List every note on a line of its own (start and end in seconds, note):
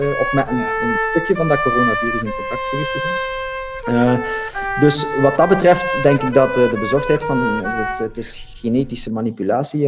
0.00 0.45 C#5
0.47 1.34 A4
1.34 2.24 D5
2.25 3.83 C5
3.83 4.05 A#4
4.05 4.50 A4
4.53 4.96 G4
4.96 5.39 A4
5.39 5.61 G4
5.64 6.07 C5
6.07 6.18 B4
6.18 6.30 A4
6.31 6.74 B4
6.74 6.96 C#5
6.96 7.18 B4
7.20 7.62 A#4
7.62 8.08 F#4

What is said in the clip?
of met een, een stukje van dat coronavirus in contact geweest te zijn. Dus wat dat betreft denk ik dat de bezorgdheid van het, het, is genetische manipulatie